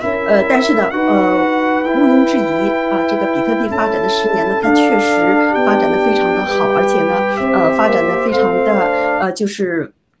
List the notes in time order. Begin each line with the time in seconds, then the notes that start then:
0.00 C#4 E4 A#4 E5
0.90 D#4 F#4 B4 F#5
1.82 E4 G5
3.70 C#4 A4 A5
4.62 D4 F5
5.50 B3 G4 G5
6.45 G3 G4 B4
7.36 C4 C5 E5
7.84 A#3
8.31 A3 C4 F5
8.78 D4